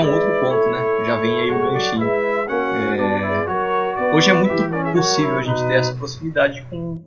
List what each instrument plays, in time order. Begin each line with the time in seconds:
0.00 tuba G#3, trombone E4, horn B4, trumpet D5
0.48 tuba A3, horn A4, trumpet C#5
1.48 tuba G#3, trombone F#4
1.73 tuba F#3, trumpet D5
1.96 tuba G#3, trombone E4, horn B4, trumpet E5
2.47 tuba A#3, trombone C#4, horn F#4, trumpet F#5
2.98 tuba B3, trombone D4, trumpet D5
3.21 trombone E4, horn G#4
3.46 tuba F#3, trombone F#4, horn A#4, trumpet C#5
3.95 tuba B3, horn B4, trumpet D5
4.43 trombone G4, trumpet E5
4.50 tuba E3
4.70 trombone C#4, horn A#4, trumpet D5
4.84 horn G#4, trumpet E5
4.94 tuba F#3, trombone F#4, horn A#4, trumpet C#5
5.21 trombone E4
5.45 tuba B2, trombone D#4, horn F#4, trumpet B4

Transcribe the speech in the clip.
um outro ponto, né? Já vem aí o ganchinho. É, Hoje é muito possível a gente ter essa proximidade com